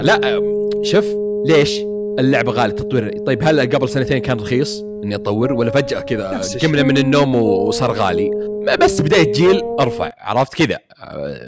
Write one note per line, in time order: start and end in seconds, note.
0.00 5.39 G#3
5.40 6.74 C#4
6.76 7.43 C4
7.43 8.07 A#3
8.07 8.74 G#3
8.77 9.09 G3
9.09 9.43 G#3
9.46 10.11 A#3